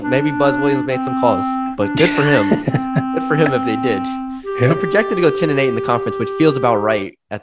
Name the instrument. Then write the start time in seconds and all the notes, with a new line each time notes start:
clarinet
0.00 D4
0.87 C4
1.76 D4
2.65 C4
4.43 G4